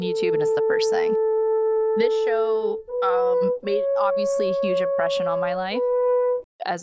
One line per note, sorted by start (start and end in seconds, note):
0.00 2.86 A4
2.87 3.59 B4
3.63 5.70 C#5
5.70 6.42 B4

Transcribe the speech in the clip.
YouTube and it's the first thing. This show um, made obviously a huge impression on my life as